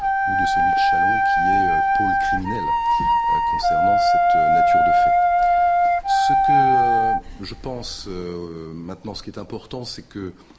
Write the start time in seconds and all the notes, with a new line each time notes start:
0.00 G5
2.43 A#5
3.61 F5
6.03 G5